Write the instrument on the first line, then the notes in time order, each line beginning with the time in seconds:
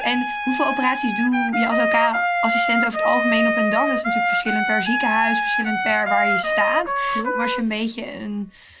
trumpet
0.00 G#5
1.31 G5
1.52 F5
1.70 D#5
2.12 F5
2.93 D#5
4.04 F5
4.45 F#5
4.84 G#5
5.64 F#5
6.05 F5
6.43 D#5
6.85 C#5
7.24 B4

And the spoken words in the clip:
En hoeveel operaties doe je als OK-assistent over het algemeen op een dag? Dat is natuurlijk verschillend per ziekenhuis, verschillend per waar je staat. Klopt. Maar als je een beetje een...